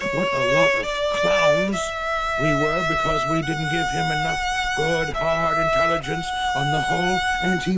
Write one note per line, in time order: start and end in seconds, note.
0.00 0.83 C#5
0.83 1.68 D5
1.72 3.42 E5
3.42 5.13 F#5
5.14 6.00 E5
6.03 7.72 F#5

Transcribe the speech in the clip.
what a lot of clowns we were because we didn't give him enough good, hard intelligence on the whole anti